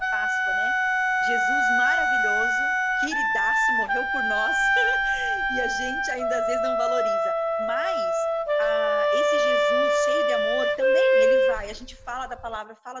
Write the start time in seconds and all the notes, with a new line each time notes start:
0.00 F#5
3.09 A5
3.87 G5
6.17 E5
8.46 D5
10.78 C5